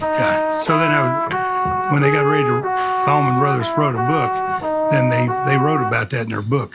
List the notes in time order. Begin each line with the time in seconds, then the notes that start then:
0.01 D#4
0.68 E4
1.31 F#4
2.01 G#4
2.63 F#4
3.59 E4
3.97 F#4
4.61 D#4
5.27 F#4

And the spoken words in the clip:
yeah. So then I was when they got ready to Allman Brothers wrote a book. Then they they wrote about that in their book.